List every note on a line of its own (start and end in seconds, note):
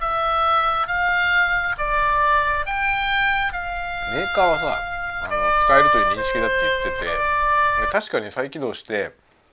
0.00 0.87 E5
0.87 1.75 F5
1.78 2.66 D5
2.66 3.53 G5
3.53 5.29 F5
5.29 6.16 D5
6.16 7.04 C5
7.05 7.94 D5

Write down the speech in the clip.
メーカーはさあの使えるという認識だって言っててで確かに再起動して